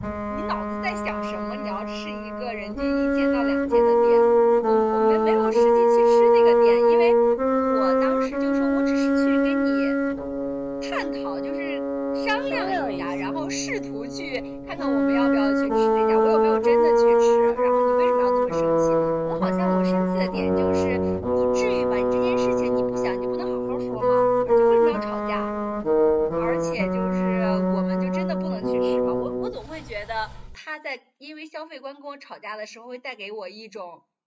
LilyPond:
\new Staff \with { instrumentName = "bassoon" } { \time 4/4 \tempo 4 = 65 gis2. cis'4 | ais4 a4 ais2 | c'4 cis'2 cis4~ | cis1 |
cis'4 a4 ais4 b4 | e4 fis4 fis,4 b,4~ | b,2 b8 ais8 gis4 | dis8 e8 fis2 b,4 | }